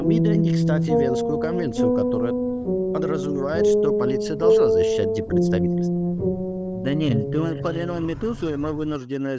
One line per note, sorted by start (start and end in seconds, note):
0.00 0.88 E3
0.88 1.76 A#3
1.76 2.65 B3
2.65 3.53 F#3
3.53 4.40 G#3
4.40 5.28 A3
5.30 6.18 F3
6.19 7.07 F#3
7.07 7.96 C#3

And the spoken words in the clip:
МИДа и, кстати, Венскую конвенцию, которая подразумевает, что полиция должна защищать дипредставительство. Даниэль, ты упомянул Метузу, и мы вынуждены